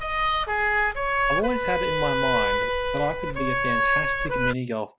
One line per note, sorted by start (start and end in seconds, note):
0.00 0.46 D#5
0.46 0.94 G#4
0.95 1.42 C#5
1.42 3.33 B4
3.34 4.29 C#5
4.29 4.53 B4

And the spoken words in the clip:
I've always had it in my mind that I could be a fantastic mini golf